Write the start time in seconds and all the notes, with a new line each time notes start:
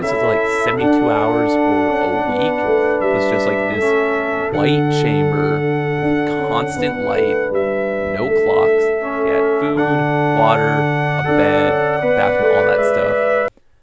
0.00 C#4 E4 A4 E5
0.77 D4 F#5
1.89 C#4
2.26 B3 B4
2.65 A3
3.00 G3 E5
3.73 A3 C#4 A4
4.50 D3 D4 F#5
6.02 D4
6.38 C#4
6.76 B3 B4
7.13 A3
7.50 G3 E5
8.26 A3 A4
9.00 C#4
9.74 D3 D4 F#5
11.24 D4 A4 D5
11.65 C#4
12.01 B3 B4
12.40 A3
12.76 G#3 E5